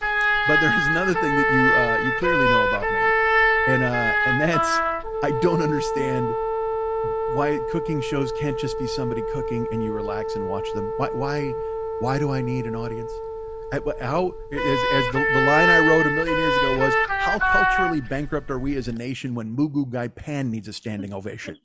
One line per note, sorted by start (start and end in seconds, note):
0.01 1.13 G#4
1.14 2.22 A4
2.22 2.78 B4
2.81 3.91 A4
3.91 4.47 G#4
4.51 5.03 E4
5.03 14.56 A4
14.56 15.12 B4
15.13 16.25 A4
16.26 16.79 B4
16.79 17.07 A4
17.08 17.36 G4
17.40 17.96 F#4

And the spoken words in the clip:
But there is another thing that you uh, you clearly know about me, and uh, and that's I don't understand why cooking shows can't just be somebody cooking and you relax and watch them. Why why why do I need an audience? How as as the, the line I wrote a million years ago was how culturally bankrupt are we as a nation when moo goo gai pan needs a standing ovation?